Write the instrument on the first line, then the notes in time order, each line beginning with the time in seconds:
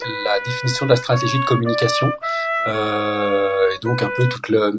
trumpet
0.00 B4
1.09 C#5
1.64 D5
2.21 E5
2.72 C#5
3.84 B4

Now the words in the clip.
la définition de la stratégie de communication. Et donc un peu tout